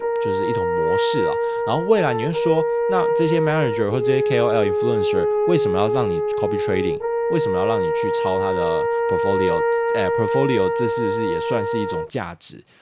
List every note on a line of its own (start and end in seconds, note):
0.00 1.95 A#4
1.95 2.33 A4
2.33 3.89 A#4
3.89 7.00 G#4
7.00 12.06 A#4